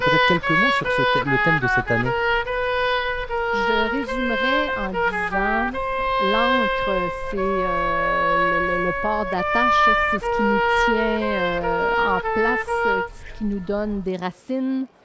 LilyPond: \new Staff \with { instrumentName = "oboe" } { \time 4/4 \tempo 4 = 147 b'4 cis''4 b'4 gis'4 | fis'8 gis'8 ais'4 b'2 | ais'2 c''2 | ais'8 gis'8 g'4 c''2~ |
c''2 cis''2~ | cis''2. d''4~ | d''4 ais'2~ ais'8 c''8~ | c''8 ais'4. a'4 ais'4 | }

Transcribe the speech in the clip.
Peut-être quelques mots sur ce le thème de cette année Je résumerai en disant l'encre, c'est euh, le, port d'attache, c'est ce qui nous tient euh, en place, ce qui nous donne des racines,